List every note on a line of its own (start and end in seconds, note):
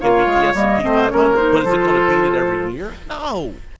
0.00 0.26 A#3
0.00 0.54 F4
0.00 0.82 C#5
0.00 0.55 F5
0.26 0.53 G#3
0.54 0.81 G3
0.54 0.81 A#3
0.54 1.09 D#5
0.81 1.11 A3
0.81 1.07 C4
0.81 1.11 C5
1.07 1.63 A#3
1.07 1.35 C#4
1.07 1.64 A#4
1.07 1.36 C#5
1.36 1.63 D#4
1.36 2.72 C5
1.63 2.72 F3
1.63 2.76 F4
1.63 2.73 A4